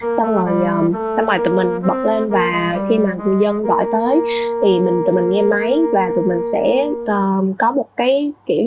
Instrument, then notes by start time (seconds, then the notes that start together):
bassoon
0.00 A#3
0.21 A3
0.44 G3
0.92 A3
1.35 A#3
1.81 C4
2.30 A#3
2.51 G#3
2.73 G3
3.17 G#3
3.62 A#3